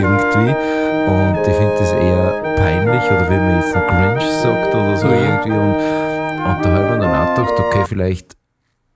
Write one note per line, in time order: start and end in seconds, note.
0.00 0.45 D4
0.00 0.46 F4
0.00 1.31 A#4
0.00 0.46 F5
0.46 0.89 D#4
0.46 2.85 D#4
0.46 1.33 G5
0.89 1.32 D#3
1.33 2.42 G#3
1.33 2.41 C5
1.33 2.43 G#5
2.41 2.84 D#3
2.41 6.57 A#4
2.41 2.86 G5
2.84 3.27 A#3
2.84 3.26 D4
2.84 3.30 F5
3.26 3.70 D#4
3.26 3.73 G5
3.32 3.74 D#4
3.71 4.16 A#3
3.71 4.14 D4
3.71 4.15 F5
4.14 4.38 D#3
4.14 5.23 D#4
4.14 5.01 G5
4.40 4.61 F3
4.61 4.82 G3
4.82 5.04 D#3
5.01 5.50 A#3
5.01 5.45 F5
5.28 5.48 D4
5.48 6.56 D#3
5.48 6.36 D#4
5.48 7.01 G5
6.37 6.59 F4
6.56 6.78 D#4
6.56 7.02 G4
6.56 7.46 D#5
6.80 7.02 D4
7.01 7.45 C4
7.01 7.86 F4
7.01 7.43 A5
7.43 7.86 A#3
7.43 7.86 D5
7.43 7.86 A#5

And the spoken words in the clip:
irgendwie. Und die findet das eher peinlich oder wie man jetzt ein Grinch sagt oder so ja. irgendwie. Und, und da haben wir dann auch gedacht, okay, vielleicht